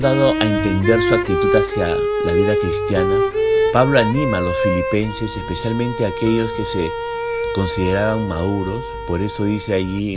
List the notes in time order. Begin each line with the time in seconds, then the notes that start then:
0.02 D#4
0.83 F4
1.26 G4
1.69 G#4
2.94 G4
3.33 A4
3.75 A#4
4.14 C5
5.02 A#4